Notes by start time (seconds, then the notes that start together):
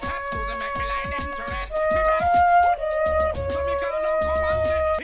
0.00 C#5
1.69 D#5
2.20 F5
2.78 D#5
3.34 C#5
3.89 D#5